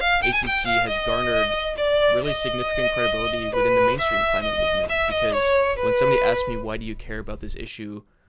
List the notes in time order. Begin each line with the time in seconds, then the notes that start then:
0.00 F5
0.22 G5
0.33 G#5
0.46 G5
0.65 F5
0.86 D#5
1.77 D5
2.24 D#5
3.52 B4
3.98 E5
4.41 D#5
4.89 E5
5.10 D#5
5.32 C#5
5.76 B4